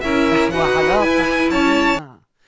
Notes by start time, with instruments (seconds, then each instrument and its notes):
0.00 double bass C#4, viola E4, violin A#4 E5
0.50 double bass D#4, viola F#4, violin B4 F#5
0.98 viola E4, double bass E4, violin G#5
1.50 double bass C#4, violin C#5 A5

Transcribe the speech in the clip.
نحو علاقة حميمة